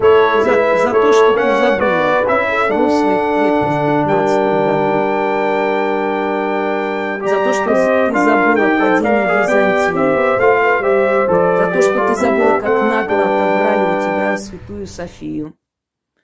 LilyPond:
<<
  \new Staff \with { instrumentName = "trumpet" } { \time 4/4 \tempo 4 = 133 cis''4 e''4 cis''4 fis''4 | d''4 e''4 fis''2~ | fis''4 g''2.~ | g''1 |
ais''4 dis''4 f''4 g''4 | f''4 g''4 e''4 f''4 | e''4 d''2 e''4 | fis''4 g''2. | }
  \new Staff \with { instrumentName = "horn" } { \time 4/4 a'4 b'4 a'4 cis''4 | b'4. a'2~ a'8~ | a'4 ais'2.~ | ais'1 |
d''4 c''4 ais'4. c''8 | d''2 c''4. b'8 | c''2 b'8 a'8 g'4 | a'4 b'2. | }
  \new Staff \with { instrumentName = "trombone" } { \time 4/4 e'2. cis'4 | fis'4 e'4 d'2~ | d'1~ | d'1 |
g'2 f'4 g'8 a'8 | ais'8 gis'8 g'2 f'4 | g'4 a'4 g'8 f'8 e'8 d'8 | c'4 d'2. | }
  \new Staff \with { instrumentName = "tuba" } { \time 4/4 a4 gis4 a4 ais4 | b4 cis'4 d'2 | d4 g2.~ | g1~ |
g4 c'4 d'4 dis'4 | ais4 b4 c'8 b8 a4 | g4 f4 g4 c'8 b8 | a4 g2. | }
>>